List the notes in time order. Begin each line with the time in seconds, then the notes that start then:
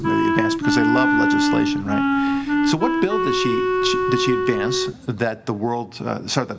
0.00 E4
0.59 D4
1.84 C#4
2.44 D4
2.76 E4
3.06 F#4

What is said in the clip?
and they advance because they love legislation, right? So, what bill did she, she did she advance that the world, uh, sorry, that,